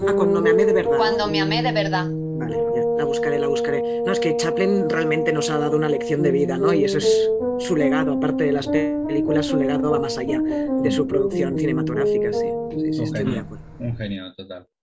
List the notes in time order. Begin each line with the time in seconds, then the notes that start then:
0.00 G3
0.41 A3
0.84 A#3
1.25 D#3
2.49 A#3
6.17 F3
6.59 G3
7.01 A3
7.39 B3
7.78 C4
8.65 D4
9.04 D#4
9.27 D4
9.47 C4
9.87 A#3
10.28 D#4
10.50 D4
10.67 C4
11.10 G3
11.31 F3
11.50 D#3
11.93 G#3
12.32 A#3
12.72 D#3